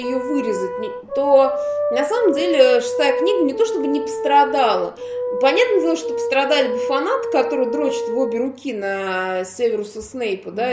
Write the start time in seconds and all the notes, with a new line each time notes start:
0.00 B4
1.08 C#5
1.41 D5
2.13 C#5
2.81 B4
3.51 A4
4.97 B4
6.00 A#4
6.37 B4
7.06 A#4